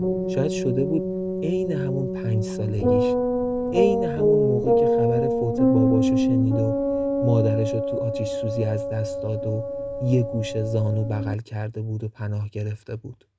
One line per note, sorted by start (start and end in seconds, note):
0.00 2.77 F#3
2.82 3.74 B3
3.74 4.17 A#3
4.17 4.63 G#3
4.65 5.57 A#3
5.57 6.49 C4
6.49 11.34 C#4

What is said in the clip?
شاید شده بود عین همون پنج سالگیش عین همون موقع که خبر فوت باباشو شنید و مادرشو تو آتیش سوزی از دست داد و یه گوش زانو بغل کرده بود و پناه گرفته بود.